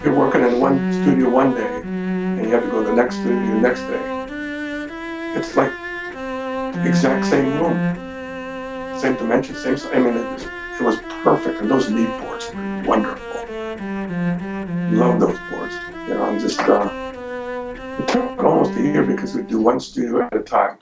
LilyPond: \new Staff \with { instrumentName = "cello" } { \time 4/4 \tempo 4 = 98 b4 fis4 b4 fis4 | b4 g4 c'4 d'4 | e'4 f'4 c'4 f8 g8 | a8 f8 c'2~ c'8 d'8 |
e'8 c'8 f'4 e'4 d'8 c'8 | ais8 g8 c'8 ais8 a8 g8 f8 g8 | f4 f'4 e'4 d'8 c'8 | b4 c'4 g2 | }